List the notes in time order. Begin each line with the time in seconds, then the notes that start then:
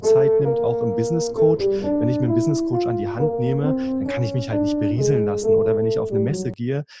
0.02 A3
0.44 A#3
1.35 A3
1.58 G3
1.83 D4
2.27 E4
2.72 F4
3.18 A#3
3.62 C4
4.05 C#4
4.50 D4
4.97 G#3
5.43 A3
6.10 G3
6.31 F#3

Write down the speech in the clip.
Zeit nimmt, auch im Business Coach. Wenn ich mir einen Business Coach an die Hand nehme, dann kann ich mich halt nicht berieseln lassen. Oder wenn ich auf eine Messe gehe,